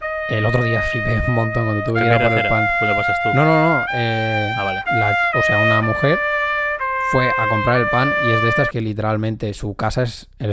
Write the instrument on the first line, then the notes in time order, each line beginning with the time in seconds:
trumpet
0.01 D#5
1.94 F5
3.87 G5
4.86 F5
5.32 D#5
5.81 D5
6.79 C5
7.73 D5